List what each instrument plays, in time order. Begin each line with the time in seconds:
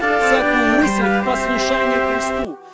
0.00 cello D4 A4, trumpet D5, clarinet F5
0.19 cello C4
0.39 cello B3 D4, clarinet G5
0.63 cello A3
0.82 cello G3 G4, trumpet C5
1.00 trumpet B4, clarinet F5
1.21 cello C4, trumpet C5, clarinet E5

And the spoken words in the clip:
всякую мысль в послушании Христу.